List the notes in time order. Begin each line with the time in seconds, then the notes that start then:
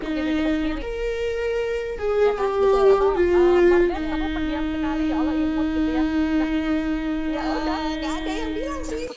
0.01 D#4
0.81 A#4
1.98 G#4
2.37 G4
3.15 F4
3.93 D#4